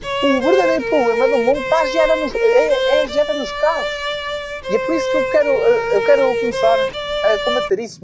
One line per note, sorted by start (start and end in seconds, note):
0.02 0.40 C#5
0.40 0.78 C5
0.78 1.53 A#4
1.53 2.30 C5
2.33 2.68 A#4
2.68 3.07 C5
3.08 4.62 D5
4.63 5.40 C5
5.40 6.51 A#4
6.51 6.90 C5
6.93 7.70 D5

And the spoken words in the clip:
O verdadeiro problema do mundo está geada nos, é, é geada nos carros. E é por isso que eu quero, eu quero começar a combater isso.